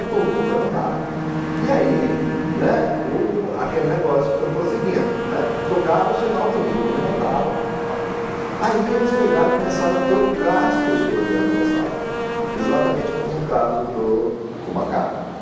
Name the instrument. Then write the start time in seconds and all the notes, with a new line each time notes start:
cello
0.00 A#3
0.71 D#3
3.67 A#3
8.88 B3
9.60 C4
10.37 D4
11.11 D#4
11.86 A#3
12.59 C4
12.99 A#3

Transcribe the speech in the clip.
todo mundo levantava. E aí, né, o, aquele negócio foi prosseguindo, né? Tocava o sinal, todo mundo levantava. Aí eles pegaram e começaram a trocar as pessoas dentro da sala. Exatamente como no caso do, do macaco.